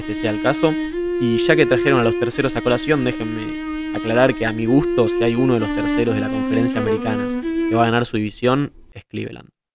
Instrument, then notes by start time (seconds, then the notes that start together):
viola
0.00 D#4
0.91 F4
2.33 D#4
4.65 F4
5.59 D4
6.05 C4
6.74 B3
6.85 A3
6.96 B3
7.42 E4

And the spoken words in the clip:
este sea el caso. Y ya que trajeron a los terceros a colación, déjenme aclarar que a mi gusto, si hay uno de los terceros de la conferencia americana que va a ganar su división, es Cleveland.